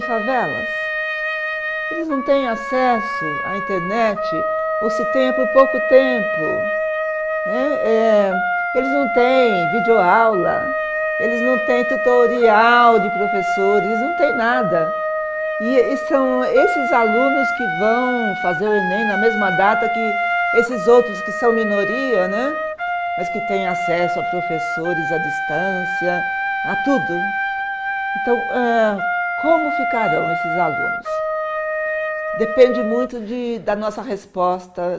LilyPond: \new Staff \with { instrumentName = "trumpet" } { \time 4/4 \tempo 4 = 58 dis''2 cis''2 | dis''1 | f''2 dis''2 | f''2 dis''2 |
f''4 fis''4 gis''8 fis''8 f''4 | dis''2 f''2 | g''1 | f''2 dis''2 | }